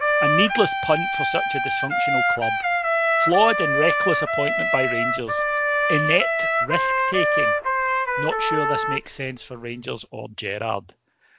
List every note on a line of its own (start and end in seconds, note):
0.00 0.48 D5
0.49 1.90 G5
1.90 2.37 F5
2.41 2.63 G5
2.63 2.83 F5
2.83 3.31 E5
3.33 4.26 D5
4.26 5.21 E5
5.27 6.19 D5
6.19 6.66 E5
6.69 7.13 C5
7.13 7.60 D5
7.65 8.06 C5
8.06 8.30 B4
8.31 9.02 A4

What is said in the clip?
A needless punt for such a dysfunctional club. Flawed and reckless appointment by Rangers. Inept risk taking. Not sure this makes sense for Rangers or Gerrard.